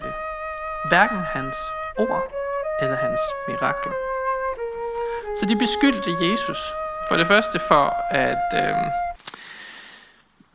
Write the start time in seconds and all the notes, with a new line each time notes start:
0.00 D#5
1.95 C5
2.31 C#5
2.62 D#5
3.28 C#5
3.90 C5
4.57 A#4
5.22 G#4
5.86 C#5
6.51 D#5
7.83 F5